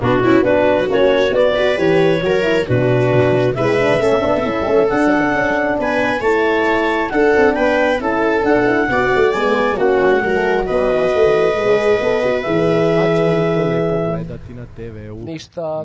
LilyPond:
<<
  \new Staff \with { instrumentName = "clarinet" } { \time 4/4 \tempo 4 = 135 fis'4 b'4 cis''4 d''4 | cis''2 b'2 | e''2. fis''4~ | fis''4 gis''4 a''2 |
fis''4 g''4 a''4 fis''4~ | fis''4 gis''4 fis''2 | dis''1 | e''1 | }
  \new Staff \with { instrumentName = "viola" } { \time 4/4 d'8 e'8 fis'2~ fis'8 b'8~ | b'4 ais'4 fis'2 | b'4 a'2.~ | a'4 b'4 cis''2 |
a'4 b'4 a'2 | d''2 fis'4 ais'4 | b'1~ | b'1 | }
  \new Staff \with { instrumentName = "horn" } { \time 4/4 b8 cis'8 d'4 cis'4 b8 fis'8 | g'4 fis'8 e'8 d'2 | e'8 d'8 cis'8 d'8 e'8 cis'8 d'4~ | d'2 e'2 |
d'2 e'4 d'8 e'8 | fis'4 b4 cis'4 fis'4~ | fis'2 gis'4 a'8 fis'8 | gis'1 | }
  \new Staff \with { instrumentName = "tuba" } { \time 4/4 b,4 b4 ais4 b4 | e4 fis4 b,2 | gis4 a8 b8 cis'8 a8 d'4 | cis'4 b4 a2 |
d'8 c'8 b4 cis'4 d'4 | b8 a8 gis4 ais4 fis4 | b4 a4 gis4 b4 | e1 | }
>>